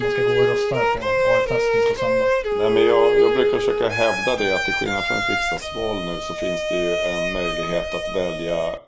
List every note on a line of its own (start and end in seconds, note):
0.00 0.73 G#4
0.73 0.97 A#4
1.01 1.46 C5
1.46 1.95 A#4
1.96 2.43 C5
2.43 3.89 G#4
3.89 4.37 G#5
4.37 4.85 G5
4.85 5.59 F5
5.61 8.77 D#5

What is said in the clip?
man ska gå och rösta här på AFS nu på söndag? Nej men jag, jag brukar försöka hävda det att till skillnad från ett riksdagsval nu så finns det ju en möjlighet att välja